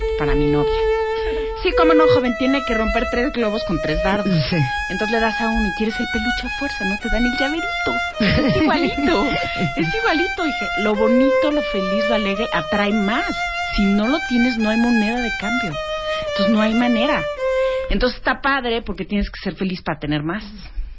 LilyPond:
\new Staff \with { instrumentName = "violin" } { \time 4/4 \tempo 4 = 107 a'2. b'4 | e''2 dis''2 | gis''2~ gis''8 fis''4 gis''8~ | gis''8 fis''4 f''4 dis''4 f''8~ |
f''4. g''4 f''4 c''8~ | c''8 d''4. dis''4 f''4~ | f''4 g''4 gis''4 g''8 f''8 | dis''4 d''8 dis''16 f''16 d''4 c''4 | }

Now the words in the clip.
para mi novia. Sí, cómo no, joven, tiene que romper tres globos con tres dardos. Sí. Entonces le das a uno y quieres el peluche a fuerza, no te dan el llaverito. Es igualito, es igualito. Dije, lo bonito, lo feliz, lo alegre atrae más. Si no lo tienes, no hay moneda de cambio. Entonces no hay manera. Entonces está padre porque tienes que ser feliz para tener más.